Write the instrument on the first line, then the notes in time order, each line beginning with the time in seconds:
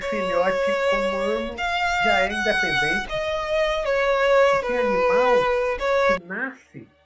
violin
0.01 C#5
1.57 F5
2.29 F#5
3.09 D#5
3.85 C#5
4.62 B4
5.79 C#5